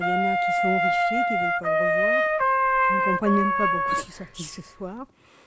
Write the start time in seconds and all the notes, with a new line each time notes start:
0.00 F5
1.63 D#5
2.39 C5
3.24 C#5